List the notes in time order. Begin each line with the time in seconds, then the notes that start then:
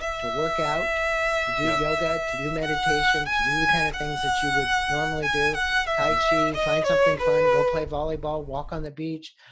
0.00 E5
2.61 F#5
3.25 G#5
3.93 F#5
5.21 G#5
5.53 F#5
5.86 E5
6.54 D#5
6.83 C#5
7.18 B4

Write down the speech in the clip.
to work out, to do yep. yoga, to do meditation, to do the kind of things that you would normally do. Tai mm-hmm. Chi, find something fun, go play volleyball, walk on the beach,